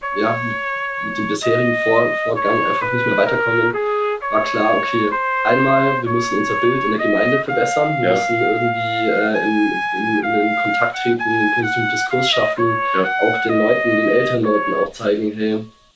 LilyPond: \new Staff \with { instrumentName = "trumpet" } { \time 4/4 \tempo 4 = 129 cis''2. dis''4~ | dis''4 cis''4 b'4 ais'4 | gis'4 cis''2 c''4~ | c''4 cis''2 dis''4 |
f''1 | gis''2 f''4. fis''8 | gis''4 fis''4 f''8 dis''8 cis''4 | fis''4 dis''2 cis''4 | }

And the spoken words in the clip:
ja, mit, mit dem bisherigen Vor Vorgang einfach nicht mehr weiterkommen, war klar, okay, einmal, wir müssen unser Bild in der Gemeinde verbessern, wir Ja. müssen irgendwie äh, in, in, in den Kontakt treten, einen positiven Diskurs schaffen, Ja. auch den Leuten, den älteren Leuten auch zeigen, hey,